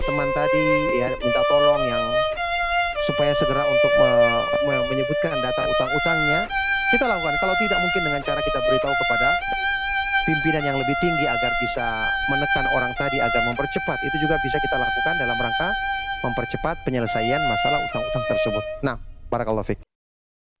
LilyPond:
\new Staff \with { instrumentName = "violin" } { \time 4/4 \tempo 4 = 102 c''2 d''4 dis''4 | f''4 d''2.~ | d''4 dis''4 f''4 g''4 | f''2 dis''4 f''4 |
g''2 f''2 | g''2 f''4 g''4~ | g''1~ | g''4 f''4. dis''4. | }